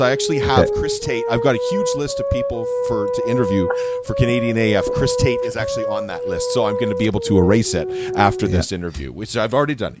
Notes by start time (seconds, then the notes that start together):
0.00 G#4
0.99 A#4
1.50 B4
2.04 C#5
2.53 B4
4.04 C#5
4.56 B4
5.55 C#5
6.09 B4
7.13 A#4
7.62 F#4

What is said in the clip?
I actually have Okay. Chris Tait. I've got a huge list of people for to interview for Canadian AF. Chris Tait is actually on that list, so I'm going to be able to erase it after this interview, which I've already done.